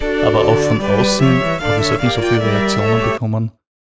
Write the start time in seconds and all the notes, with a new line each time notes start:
0.00 D4 F#4 A4 D5
0.39 D3
0.78 G3 G4 B4
1.19 F3 C#5 E5
1.42 E3
1.58 D3 A4 D5 F5
1.78 C#5 E5
1.98 A#3 G4 D5 F5
2.19 F4 G5
2.39 G3 A#4 E5
2.78 A3 A4 C#5
3.01 G4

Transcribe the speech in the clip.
aber auch von außen habe ich selten so viele Reaktionen bekommen,